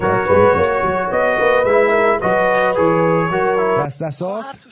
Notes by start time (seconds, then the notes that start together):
0.00 F#3 F#4 A#4 C#5
0.26 G#3 B4
0.54 A#3 C#5
0.81 F#3
1.11 B3 D#5
1.37 A#3 B4
1.64 G#3 E4 E5
1.89 A#4
2.19 F#3 F#4 B4 D#5
2.74 E3 G#4 C#5
3.30 F#3 F#4 A#4
3.57 E4